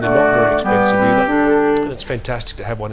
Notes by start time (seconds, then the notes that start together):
0.00 D3 A3 F#4 D5
0.62 G3 B3 G4 B4
0.97 C4
1.24 D3 D4 A4